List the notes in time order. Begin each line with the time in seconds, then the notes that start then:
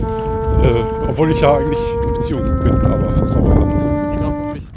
0.00 A3
1.18 A#3
2.32 C4
3.43 D4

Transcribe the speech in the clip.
Äh, obwohl ich ja eigentlich in Beziehung bin, aber das ist auch was anderes. Das sieht auch wirklich